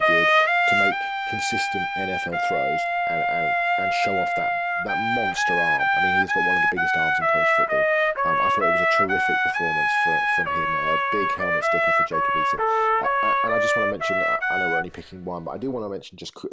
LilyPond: \new Staff \with { instrumentName = "trumpet" } { \time 4/4 \tempo 4 = 129 dis''4 f''4 g''2~ | g''4 f''2.~ | f''2~ f''8 g''4 gis''8~ | gis''8 g''4 gis''4 fis''4 e''8~ |
e''8 dis''4 cis''4 e''4 fis''8~ | fis''8 gis''2 cis''4.~ | cis''8 d''8 e''4 cis''4 a'4 | cis''4 d''4 e''4 fis''4 | }